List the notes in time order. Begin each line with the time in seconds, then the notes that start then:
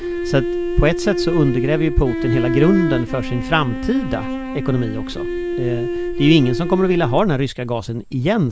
0.00 F4
2.05 E4
3.06 C4
5.14 F4